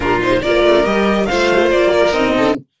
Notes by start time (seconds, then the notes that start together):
0.00 A#2 D4 F4 A#4
0.21 D#4 C5
0.42 A#3 F4 A#4 D5
0.63 A3
0.84 G3 G4 D#5
1.26 A3 F4 C5 F5
1.71 A#3 D5
1.91 A#4
2.12 C4 D#4 D#5
2.36 A4